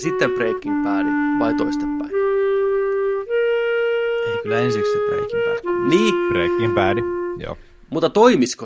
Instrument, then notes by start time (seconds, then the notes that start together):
clarinet
0.00 F#4
0.63 D4
2.09 G4
3.26 A#4
4.44 G#4
5.29 A#4
5.63 F4